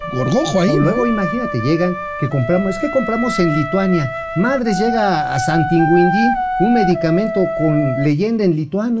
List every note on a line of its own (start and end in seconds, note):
0.00 2.30 D5
2.30 4.60 E5
4.63 5.77 F#5
5.77 6.35 G5
6.35 6.92 F#5
6.92 8.08 E5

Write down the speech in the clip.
Gorgojo ahí. O ¿no? luego imagínate, llegan que compramos, es que compramos en Lituania. Madres llega a Santinguindín un medicamento con leyenda en lituano.